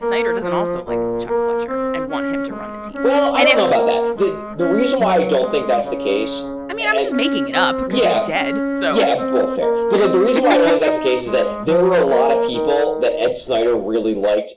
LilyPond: \new Staff \with { instrumentName = "bassoon" } { \time 4/4 \tempo 4 = 144 ais4 f4 ais,4 ais4 | c'4 cis'4 gis4 cis'4 | c'4 ais4 gis4 cis'4 | fis4 gis4 cis2~ |
cis4 cis'4 c'4 gis4 | cis'2 c'4 ais4 | c'4 d'4 dis'4 gis4 | f4 ais4 dis2 | }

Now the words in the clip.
Snider doesn't also like Chuck Fletcher and want him to run the team? Well, I And don't if- know about that. The, the reason why I don't think that's the case I mean, I'm And- just making it up because Yeah. he's dead. So Yeah, well, fair. But like, the reason why I don't think that's the case is that there were a lot of people that Ed Snider really liked